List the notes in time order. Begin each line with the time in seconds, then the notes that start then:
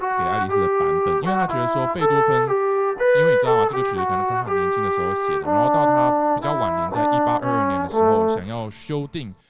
0.00 F#4
0.49 G4
1.25 F#4
1.49 E4
2.00 A4
2.47 G4
2.99 B4
3.45 A4
3.72 G4
3.97 F#4
4.47 G4
5.44 D4
6.41 E4
6.94 D4
7.41 C#4
7.92 A3